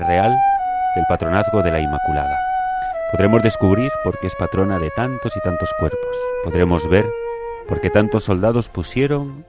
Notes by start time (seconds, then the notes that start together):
0.00 G5
0.57 F#5
1.20 E5
1.77 F#5
2.93 E5
3.51 D#5
4.11 C#5
5.29 D#5
5.89 B4
6.49 A#4
7.65 G#4